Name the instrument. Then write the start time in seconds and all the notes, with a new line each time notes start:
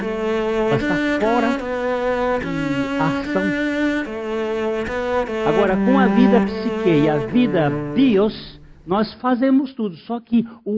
cello
0.00 A3
0.80 D4
1.23 C#4
1.60 B3
2.43 C#4
3.25 D4
4.05 A3
4.87 B3
5.27 A3
5.68 G3
6.47 A3
7.31 D3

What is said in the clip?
Ela está fora de ação. Agora, com a vida psique e a vida bios, nós fazemos tudo, só que o